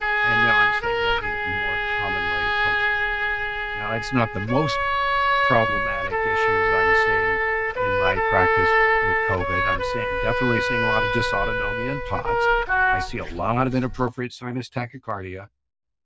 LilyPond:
\new Staff \with { instrumentName = "oboe" } { \time 4/4 \tempo 4 = 147 gis'2 ais'4 gis'4~ | gis'1~ | gis'2. cis''4~ | cis''2. a'4~ |
a'2. b'4 | a'2. cis''4 | b'1~ | b'2 ais'4 fis'4 | }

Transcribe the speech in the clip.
and now I'm seeing it even more commonly post. Now, that's not the most problematic issues I'm seeing in my practice with COVID. I'm seeing, definitely seeing a lot of dysautonomia in POTS. I see a lot of inappropriate sinus tachycardia.